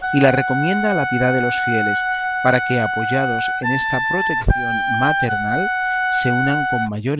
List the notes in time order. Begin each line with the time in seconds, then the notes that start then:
0.00 F#5
3.62 A5
4.48 G5
5.27 F#5